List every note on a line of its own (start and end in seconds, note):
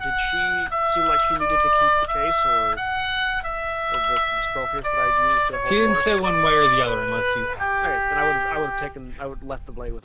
0.00 0.69 F#5
0.70 1.39 E5
1.39 2.07 D5
2.07 2.76 E5
2.76 3.43 F#5
3.43 4.81 E5
4.83 5.52 D5
5.52 6.21 C#5
6.23 6.86 D5
6.86 7.55 B4
7.58 8.96 G4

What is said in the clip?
did she seem like she needed to keep the case or the the, scroll case that I'd used to hold? She didn't say one way or the other unless you asked. Okay, then I would have I would have taken I would left the blade with